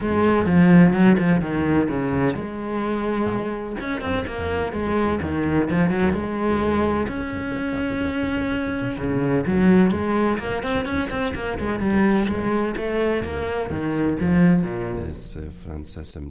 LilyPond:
\new Staff \with { instrumentName = "cello" } { \time 4/4 \tempo 4 = 127 gis4 f4 fis8 f8 dis4 | cis4 gis2. | cis'8 c'8 ais4 gis4 dis4 | f8 fis8 gis2 cis'4~ |
cis'2. cis4 | fis4 gis4 ais8 c'8 cis'8 c'8 | ais8 gis8 g4 gis4 a4 | ais4 dis4 f4 ais,4 | }